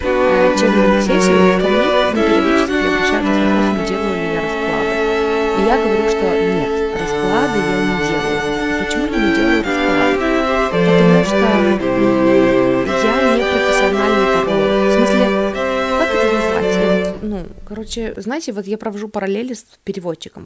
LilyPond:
<<
  \new Staff \with { instrumentName = "violin" } { \time 4/4 \tempo 4 = 112 b'2 cis''4 d''4 | e''4 fis''4 e''2~ | e''1~ | e''4 fis''2.~ |
fis''4 g''4 f''4 e''4 | d''2 c''2 | e''4 g''4 e''4 d''4~ | d''4 e''2 d''4 | }
  \new Staff \with { instrumentName = "violin" } { \time 4/4 fis'4 b'4 ais'4 b'4 | a'8 g'8 fis'4 b'4 a'4~ | a'1~ | a'1~ |
a'2 g'4. c''8~ | c''4 b'4 g'2 | c''4 d''4 c''4 b'4~ | b'4 c''2. | }
  \new Staff \with { instrumentName = "viola" } { \time 4/4 d'2 fis'2 | e'4 d'2 cis'4~ | cis'1~ | cis'4 d'2.~ |
d'4 e'4 d'4 e'8 g'8 | a'4 g'8 f'8 e'2 | g'1~ | g'2 a'2 | }
  \new Staff \with { instrumentName = "cello" } { \time 4/4 b4 g4 fis4 b4 | cis'4 d'4 g4 a4~ | a1~ | a4 d2. |
d'4 cis'4 b4 c'4 | f4 g4 c2 | c'4 b4 c'4 g4~ | g4 c'4 a4 fis4 | }
>>